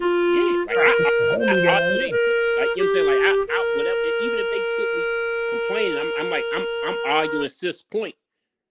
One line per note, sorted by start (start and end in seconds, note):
0.00 0.67 F4
0.69 1.39 A#4
1.39 2.08 C5
2.10 2.77 A#4
2.77 3.47 G4
3.47 7.47 A#4